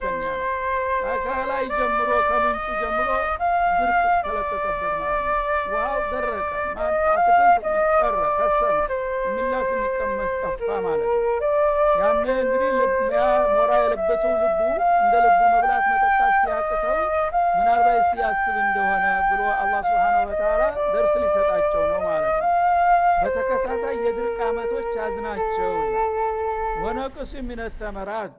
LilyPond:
\new Staff \with { instrumentName = "flute" } { \time 4/4 \tempo 4 = 71 c''2 d''4 dis''4 | f''4 d''2. | dis''8 f''8 dis''8 d''4 c''4.~ | c''8 ais'4 d''4 c''4 d''8~ |
d''8 e''4 f''4 g''4 dis''8~ | dis''8 f''4 g''2 f''8 | dis''8 d''4. dis''8 f''4 c''8 | ais'2 a'2 | }